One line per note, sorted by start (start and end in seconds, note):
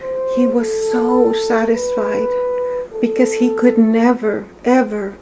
0.00 0.57 C5
0.57 1.72 A4
1.72 2.88 B4
2.91 4.08 A4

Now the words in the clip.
he was so satisfied because he could never, ever,